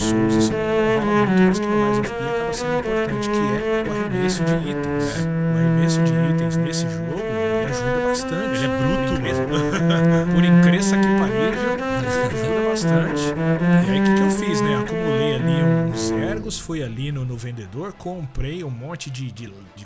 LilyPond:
\new Staff \with { instrumentName = "cello" } { \time 4/4 \tempo 4 = 117 a,4 a4 gis8 fis8 gis4 | ais4 b8 a8 gis4 a8 gis8 | fis8 e8 d4 e2~ | e2 a4 b4 |
c'2 c8 d8 e4 | f4 g4 a8 b8 c'8 b8 | a4 e8 d8 e8 f8 g4 | gis4 a4 e4 a,4 | }